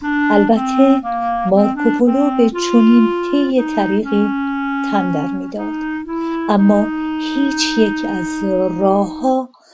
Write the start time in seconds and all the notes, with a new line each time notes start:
0.01 D4
0.53 C4
1.02 A#3
1.53 C4
1.75 D4
2.03 C4
2.52 F4
3.54 D#4
4.01 C#4
5.54 D#4
6.04 E4
6.55 D#4